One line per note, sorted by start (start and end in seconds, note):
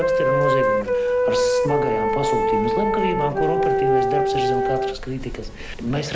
0.00 0.82 C5
0.86 1.67 B4
1.67 3.32 A4
3.33 4.98 G4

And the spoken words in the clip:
rakstura noziegumiem, ar smagajām pasūtījumu slepkavībām, kur operatīvais darbs ir zem katras kritikas. Mēs